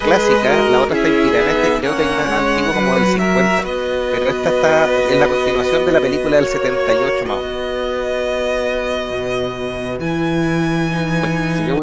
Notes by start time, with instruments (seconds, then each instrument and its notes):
0.00 cello G#3, viola G#4, violin B4 D#5
0.44 viola F#4, violin A#4
0.88 cello C#4, viola E4, violin G#4 E5
1.37 cello B3, viola D#4
1.80 cello A#3, viola C#4, violin C#5 F#5
2.26 cello G#3
2.72 cello F#3, viola F#4, violin B4
3.18 violin A#4 E5
3.63 cello B3, violin B4 D#5
6.33 cello A#3, violin C#5
7.25 cello B3, violin B4 D#5
9.10 cello B2
9.99 cello E3, viola E4, violin G#5
10.91 viola D#4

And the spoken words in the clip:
clásica, la otra está inspirada en esta y creo que hay una antigua como del 50, pero esta está en la continuación de la película del 78 más o menos. Bueno, sigamos